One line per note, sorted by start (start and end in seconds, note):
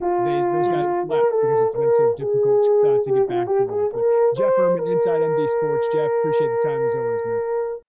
0.01 1.09 F4
1.09 1.30 A#4
1.30 1.74 A4
1.74 2.17 A#4
2.20 3.06 G#4
3.06 3.27 G4
3.28 3.46 F4
3.46 3.68 G4
3.69 3.90 G#4
3.93 4.36 A#4
4.36 4.78 C5
4.78 7.82 A#4